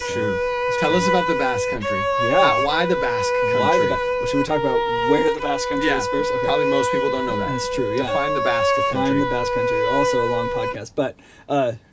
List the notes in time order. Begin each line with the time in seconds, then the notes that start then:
0.00 B4
1.82 C#5
2.68 B4
4.48 A#4
5.38 B4
8.07 C#5
8.95 B4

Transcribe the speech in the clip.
so True. It's Tell true. us about the Basque Country. Yeah. Uh, why the Basque Country? Why the ba- Well, should we talk about where the Basque Country yeah. is first? Okay. Probably most people don't know that. That's true, yeah. Define the Basque Country. Find the Basque Country. Also a long podcast, but uh,